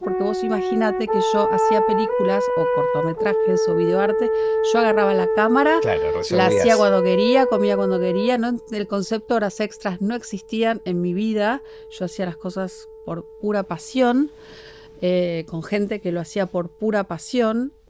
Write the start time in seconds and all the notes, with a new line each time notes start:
0.01 F#4
1.06 A4
2.08 B4
3.16 A4
6.33 B4
8.43 A4